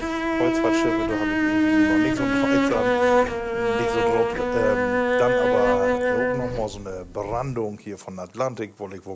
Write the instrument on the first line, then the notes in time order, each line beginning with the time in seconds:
cello
0.00 E4
1.09 D#4
2.17 C#4
2.71 B3
3.26 A#3
4.36 B3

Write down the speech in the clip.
Kreuzfahrtschiffe, da habe ich irgendwie nur noch nicht so einen Reiz an, nicht so drauf. Ähm, dann aber auch noch mal so eine Brandung hier von Atlantik, wollte ich wohl